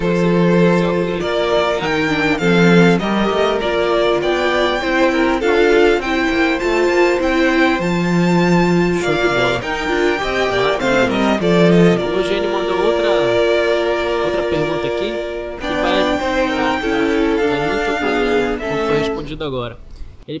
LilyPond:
<<
  \new Staff \with { instrumentName = "violin" } { \time 4/4 \tempo 4 = 100 c''2 d''4 g''4 | f''4 dis''4 d''4 g''4~ | g''4 f''4 g''4 a''4 | g''4 a''2 f''4 |
g''2 f''8 dis''8 d''8 dis''8 | d''1~ | d''2 g''2~ | g''4 f''2 e''4 | }
  \new Staff \with { instrumentName = "violin" } { \time 4/4 a'2 ais'2 | a'4 ais'2 d''4 | c''8 ais'8 a'4 c''2~ | c''2. d''4 |
ais'4 dis''8 d''8 c''8 ais'8 a'4 | ais'1~ | ais'2 d''4 c''8 ais'8 | a'2 gis'4 a'4 | }
  \new Staff \with { instrumentName = "viola" } { \time 4/4 f'2. dis'8 d'8 | c'4 g'4 f'2 | e'4 f'4 e'4 f'4 | e'4 f'2. |
dis'8 f'8 g'4 c'4 f'4~ | f'1~ | f'2 d'4 dis'4 | e'4 d'4 b4 cis'4 | }
  \new Staff \with { instrumentName = "cello" } { \time 4/4 f2 ais4 dis4 | f4 g8 a8 ais4 b4 | c'4 d'4 c'8 ais8 a8 ais8 | c'4 f2 ais4 |
dis'8 d'8 c'8 ais8 a8 g8 f4 | ais1~ | ais2 b4 c'4 | cis'4 d'2 a4 | }
>>